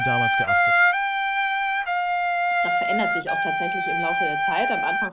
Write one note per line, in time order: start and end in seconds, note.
0.00 0.46 G5
0.47 0.93 F5
0.93 1.85 G5
1.86 3.24 F5
3.26 5.09 G5